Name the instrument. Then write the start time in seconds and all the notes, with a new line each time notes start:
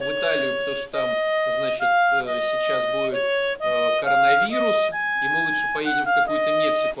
clarinet
0.00 C#5
0.92 D#5
1.79 F5
2.24 D#5
3.12 C#5
3.59 D#5
4.04 F5
4.49 D#5
4.91 G#5
5.84 F#5
6.05 F5
6.26 D#5